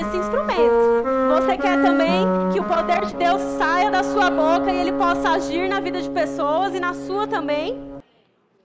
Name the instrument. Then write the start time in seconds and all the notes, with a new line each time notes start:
bassoon
0.00 G#3
0.55 A#3
1.03 C4
1.58 C#4
2.06 F#3
2.59 G#3
3.11 C#3